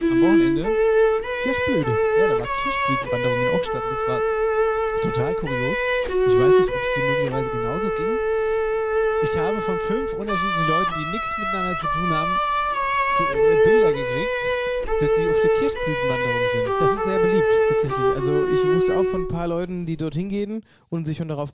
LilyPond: \new Staff \with { instrumentName = "viola" } { \time 4/4 \tempo 4 = 99 e'4 a'4 b'4 a'4 | cis''4 b'4 a'2~ | a'4 b'4 fis'4 b'4 | a'1~ |
a'4 d''4 e''4. d''8~ | d''4 cis''4 a'4 b'4~ | b'8 a'4. b'4. g'8 | a'4. g'8 fis'2 | }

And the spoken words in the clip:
Am Wochenende, Kirschblöde. ja, da war Kirschblütenwanderung in Ockstadt. Das war total kurios. Ich weiß nicht, ob es dir möglicherweise genauso ging. Ich habe von fünf unterschiedlichen Leuten, die nichts miteinander zu tun haben, Sk äh, Bilder gekriegt, dass sie auf der Kirschblütenwanderung sind. Das ist sehr beliebt, tatsächlich. Also ich wusste auch von ein paar Leuten, die dorthin gehen und sich schon darauf